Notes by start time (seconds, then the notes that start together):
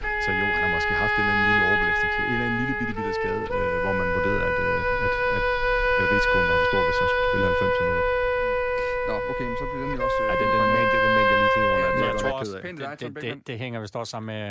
0.03 G#4
2.94 A4
3.49 B4
9.98 C5